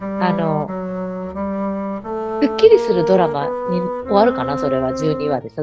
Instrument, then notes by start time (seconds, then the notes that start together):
bassoon
0.00 G3
0.66 F#3
1.34 G3
2.03 A3
2.68 A#3
3.37 B3
4.04 C4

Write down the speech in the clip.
あの、すっきりするドラマに終わるかな？それは12話でさ。